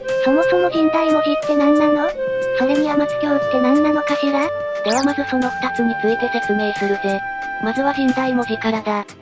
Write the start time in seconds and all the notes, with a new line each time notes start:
0.00 C5
0.70 D#5
1.42 D5
2.14 C5
2.85 D5
4.99 G5